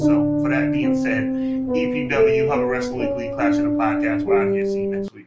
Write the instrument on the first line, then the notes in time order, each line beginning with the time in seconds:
tuba
0.00 D4
0.82 C4
1.68 B3
2.14 A3
2.53 B3
2.98 C#4
3.39 D4
4.26 G3